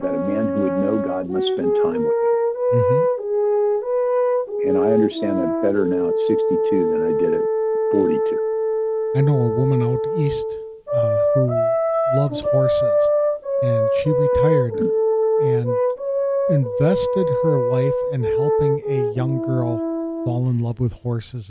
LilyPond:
\new Staff \with { instrumentName = "horn" } { \time 4/4 \tempo 4 = 94 cis'2 fis'8 gis'8 ais'4 | b'4 gis'4 b'4 gis'4 | e'4 a'2.~ | a'1~ |
a'4 d''4 e''4~ e''16 d'16 d''8~ | d''4 cis''4 b'4 a'4~ | a'8 b'8 cis''4 b'2~ | b'8 a'4 gis'8 e'2 | }